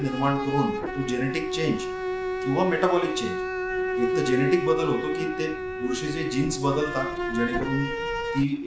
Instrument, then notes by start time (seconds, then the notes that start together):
cello
0.00 G#4
0.86 F#4
6.79 F4
7.62 A#4